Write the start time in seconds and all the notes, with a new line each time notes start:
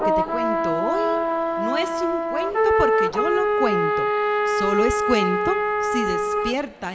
0.00 D#4
0.27 E4
2.54 A4
3.16 G#4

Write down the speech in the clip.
que te cuento hoy no es un cuento porque yo lo cuento, solo es cuento si despierta